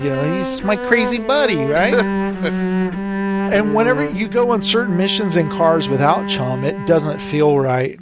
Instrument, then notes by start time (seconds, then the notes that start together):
cello
0.00 C4
0.62 B3
1.16 A3
1.79 G3
2.33 F#3
2.94 G3
3.53 D3
4.11 G3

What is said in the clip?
You know, he's my crazy buddy, right? and whenever you go on certain missions in cars without Chum, it doesn't feel right.